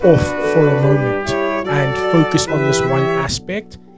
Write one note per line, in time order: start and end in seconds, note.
0.00 0.40 B3
0.00 1.23 D4
0.00 0.82 F#4
0.00 1.24 B4
0.40 0.81 A3
0.82 1.63 G3
0.82 1.64 G4
1.23 1.63 E4
1.23 1.65 C#5
1.63 2.45 F#3
1.63 2.45 F#4
1.63 2.46 A4
1.63 2.47 D5
2.45 3.26 E3
2.45 3.26 G4
2.45 2.87 B4
2.45 3.26 E5
2.88 3.26 C#5